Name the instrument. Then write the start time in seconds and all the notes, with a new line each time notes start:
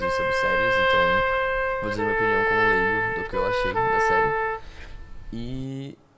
oboe
0.00 C5
1.97 A4
3.32 B4
3.74 A4